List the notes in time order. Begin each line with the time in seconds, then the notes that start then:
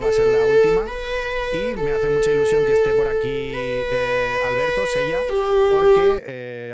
0.01 A4
0.87 B4
1.76 A4
3.53 B4
5.29 G4